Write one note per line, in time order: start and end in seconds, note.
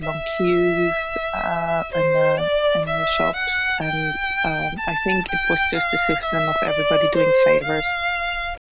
0.02 1.92 E5
1.92 2.37 C5
2.37 2.85 D5
2.86 3.33 E5
3.33 3.81 F#5
3.81 4.76 G5
4.77 5.24 A5
5.27 5.73 G5
5.73 6.21 F5
6.22 6.67 E5
6.67 7.14 D5
7.14 7.61 C5
7.61 8.56 F5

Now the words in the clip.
long queues uh, and uh, in the shops, and um, I think it was just a system of everybody doing favors,